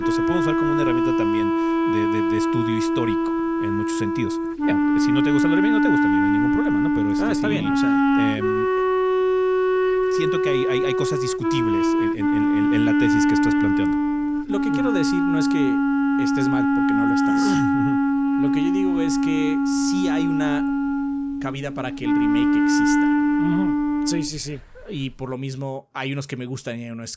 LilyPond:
\new Staff \with { instrumentName = "clarinet" } { \time 4/4 \tempo 4 = 79 e'1~ | e'2 d'2~ | d'2 cis'4 fis'4~ | fis'2. e'4 |
d'2. cis'4~ | cis'1~ | cis'1~ | cis'4 d'2. | }